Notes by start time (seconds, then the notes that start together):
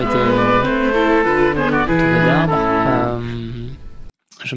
0.00 G#3 B3 B4 E5
0.37 D5
0.60 C4 C5
0.66 A3
0.93 E4 A4
1.24 D3 F4 B4
1.55 B3 G#4 C5
1.71 F#4 D5
1.86 E3 E4 G#4 B4
2.20 D4
2.46 A2 C#4 E4 A4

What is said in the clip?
été euh, entouré d'arbres. Euh, je